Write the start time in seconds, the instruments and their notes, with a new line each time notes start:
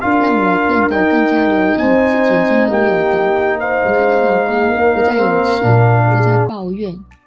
0.00 tuba D4, trombone F4, horn A#4, trumpet F5
0.90 tuba D#4, trombone D#4, trumpet G5
1.78 tuba C4, horn C5, trumpet G#5
2.68 tuba A#3, horn G4, trumpet G5
3.59 horn C5, trumpet F5
3.84 tuba G#3
4.49 horn G#4
4.69 tuba A#3, horn A#4
5.17 trombone C4
5.61 tuba A#2, trombone D4
6.07 horn G#4